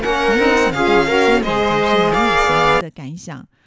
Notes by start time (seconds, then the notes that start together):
0.00 A#3 C#4 A#4 F#5
0.36 C4 D#4
0.72 C#4 F4 G#4 F5
1.06 F#4 A#4
1.42 G#3 G#4 C5 D#5
2.12 A#3 D5 F5
2.47 B3